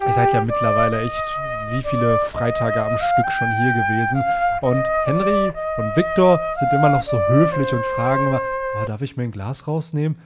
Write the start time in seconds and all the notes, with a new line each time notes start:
0.00 G4
0.48 D5
0.90 D#5
1.83 D5
2.33 D#5
3.00 F5
3.22 G5
4.14 F5
4.62 D#5
5.05 D5
5.53 D#5
6.56 F5
7.06 D5
7.51 C5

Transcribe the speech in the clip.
ihr seid ja mittlerweile echt wie viele Freitage am Stück schon hier gewesen. Und Henry und Victor sind immer noch so höflich und fragen immer, oh, darf ich mir ein Glas rausnehmen?